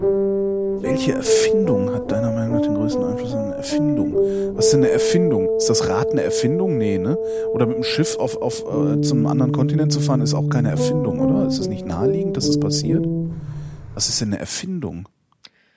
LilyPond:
\new Staff \with { instrumentName = "tuba" } { \time 4/4 \tempo 4 = 145 g2 c'4 a4 | b4 cis'4 d'4 b4 | cis'4 d'4 g4 a4~ | a1~ |
a1~ | a4 d2.~ | d2 b4 c'4 | fis4 g4 d4 e4 | }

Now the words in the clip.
Welche Erfindung hat deiner Meinung nach den größten Einfluss auf eine Erfindung? Was ist denn eine Erfindung? Ist das Rad eine Erfindung? Nee, ne? Oder mit dem Schiff auf, auf äh, zum anderen Kontinent zu fahren, ist auch keine Erfindung, oder? Ist es nicht naheliegend, dass das passiert? Was ist denn eine Erfindung?